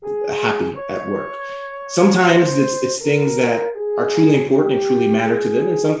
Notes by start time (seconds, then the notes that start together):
0.02 G#4
0.74 C#5
2.23 C5
3.00 A#4
3.74 G#4
4.47 G4
5.21 G#4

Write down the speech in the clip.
happy at work. Sometimes it's it's things that are truly important and truly matter to them, and some